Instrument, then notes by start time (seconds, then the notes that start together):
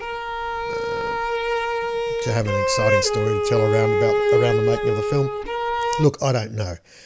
violin
0.00 A#4
2.46 C5
3.03 G#4
5.46 A#4